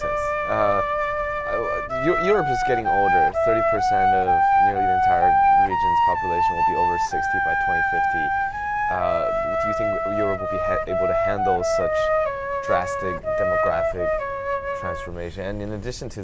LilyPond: \new Staff \with { instrumentName = "flute" } { \time 4/4 \tempo 4 = 127 d''1 | e''4 fis''4 g''4 e''4 | fis''4 g''4 fis''4 g''4 | ais''4 a''2 g''4~ |
g''2 gis''4 e''4~ | e''2 dis''4 e''4 | fis''8 e''8 dis''4 cis''2 | dis''4 e''8 dis''8 cis''2 | }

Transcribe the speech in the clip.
sense. Uh, Europe is getting older. 30% of nearly the entire region's population will be over 60 by 2050. Uh, do you think Europe will be able to handle such drastic demographic transformation? And in addition to